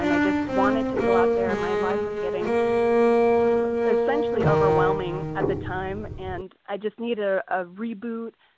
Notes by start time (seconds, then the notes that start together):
0.00 D4
0.47 C4
0.99 A#3
1.48 G#3
2.45 A#3
4.43 D#3